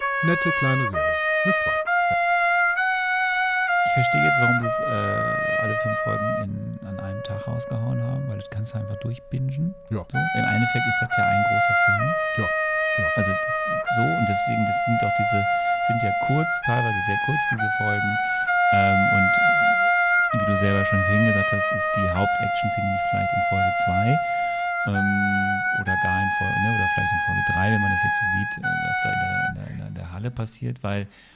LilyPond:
\new Staff \with { instrumentName = "trumpet" } { \time 4/4 \tempo 4 = 65 cis''4 dis''4 f''4 fis''4 | f''4 dis''2 cis''4~ | cis''2. fis''4 | f''4 dis''2 f''4~ |
f''2 gis''4 fis''4 | f''2 dis''2 | f''2. fis''4 | gis''2. fis''4 | }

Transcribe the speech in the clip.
nette, kleine Serie. Eine 2. Ich verstehe jetzt, warum sie es äh, alle fünf Folgen in, an einem Tag rausgehauen haben, weil das kannst du einfach durchbingen. Ja. So. Im Endeffekt ist das ja ein großer Film. Ja, genau. Also das, so und deswegen, das sind doch diese, sind ja kurz, teilweise sehr kurz, diese Folgen. Ähm, und äh, wie du selber schon vorhin gesagt hast, ist die Haupt-Action-Szene nicht vielleicht in Folge 2 ähm, oder gar in Folge, ne, oder vielleicht in Folge 3, wenn man das jetzt so sieht, äh, was da in, der, in, der, in der Halle passiert, weil